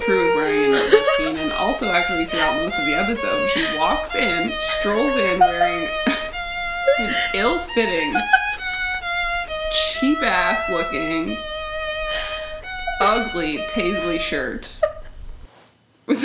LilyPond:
\new Staff \with { instrumentName = "violin" } { \time 4/4 \tempo 4 = 133 ais'4 gis'4 cis''4 dis''4 | f''4 dis''4 f''4 cis''4 | dis''4 f''4 dis''4 cis''4 | dis''2 f''2~ |
f''4 ais''4 gis''4 fis''4 | f''4 dis''4 e''2~ | e''4 dis''2. | fis''2 dis''2 | }